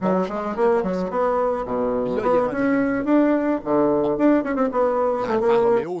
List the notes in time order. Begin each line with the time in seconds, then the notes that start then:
0.01 F#3
0.28 G#3
0.56 A#3
0.83 F#3
1.10 B3
1.65 B2
2.21 B3
2.52 C#4
3.04 D4
3.64 D3
4.17 D4
4.44 C#4
4.55 C4
4.71 B3
5.27 A3
5.40 A#3